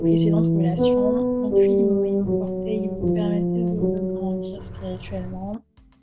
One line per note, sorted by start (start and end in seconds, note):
0.00 0.75 E3
0.77 1.50 B3
1.50 2.25 G3
2.26 3.01 F#3
3.02 3.77 F3
3.79 4.54 F#3